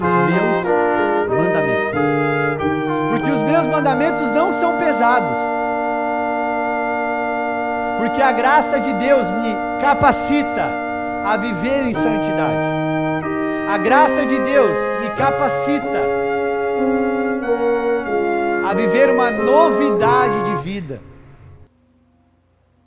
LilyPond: <<
  \new Staff \with { instrumentName = "trumpet" } { \time 4/4 \tempo 4 = 93 c''4 ais'4 dis''4 f''4 | g''2 f''2~ | f''1~ | f''1~ |
f''2~ f''8 g''4.~ | g''8 dis''2. f''8~ | f''2. fis''4 | f''4 dis''2 cis''4 | }
  \new Staff \with { instrumentName = "horn" } { \time 4/4 gis'8 g'8 f'4 ais'2~ | ais'1~ | ais'1~ | ais'1~ |
ais'1~ | ais'4. c''2 cis''8~ | cis''8 gis'2~ gis'8 ais'4 | f'4 ais'4 gis'2 | }
  \new Staff \with { instrumentName = "trombone" } { \time 4/4 f'8 dis'8 d'4 dis'4 gis'4 | g'8 f'8 dis'4 d'2~ | d'1~ | d'1~ |
d'2~ d'8 dis'4.~ | dis'8 g'2 gis'4.~ | gis'8 cis'2.~ cis'8~ | cis'2 c'4 f'4 | }
  \new Staff \with { instrumentName = "tuba" } { \time 4/4 f4 ais8 gis8 g4 d4 | dis2 ais2~ | ais1~ | ais1~ |
ais2~ ais8 dis4.~ | dis8 dis'4 c'4 gis4 cis8~ | cis8 cis'4. c'4 ais4 | gis4 fis4 gis4 cis4 | }
>>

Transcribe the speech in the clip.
os meus mandamentos. Porque os meus mandamentos não são pesados. Porque a graça de Deus me capacita a viver em santidade. A graça de Deus me capacita a viver uma novidade de vida.